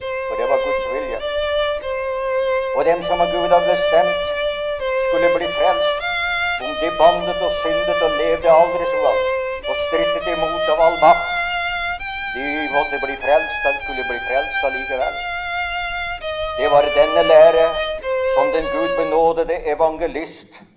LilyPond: \new Staff \with { instrumentName = "violin" } { \time 4/4 \tempo 4 = 100 c''2 d''4 c''4~ | c''4 d''2. | c''4 d''4 f''4 dis''4 | d''2 c''2 |
d''4 dis''4 f''2 | g''2 gis''4 g''4~ | g''4 f''2 dis''4 | d''4 dis''4 c''4 cis''4 | }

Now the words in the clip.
For det var Guds vilje. Og dem som Gud har bestemt skulle bli frelst, om de bandet og syndet og levde aldri så vel og strittet imot av all makt, de måtte bli frelst, de skulle bli frelst allikevel. Det var denne lære som den Gud benådede evangelist